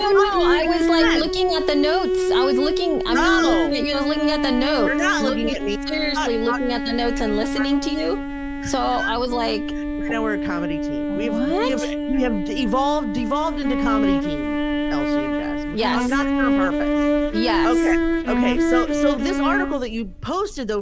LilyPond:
\new Staff \with { instrumentName = "viola" } { \time 4/4 \tempo 4 = 97 g'8 f'8 e'4 fis'2~ | fis'4 e'4 d'2~ | d'4 cis'2.~ | cis'2. d'4~ |
d'1~ | d'2 cis'4 d'4~ | d'4. b8 cis'4 d'4 | e'4. b8 e'8 d'8 cis'4 | }